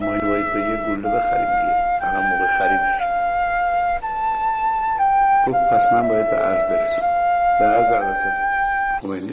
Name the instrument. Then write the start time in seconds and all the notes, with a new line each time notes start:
flute
0.00 E5
1.03 F5
2.00 G5
2.99 F5
4.01 A5
4.98 G5
5.51 F5
6.01 E5
7.01 F5
8.00 G5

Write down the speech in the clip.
ما اینو باید به یه گوله بخریم دیگه. اقل موقع خریدش. گفت پس من باید به عرض برسم. به عرض عرضات خمینی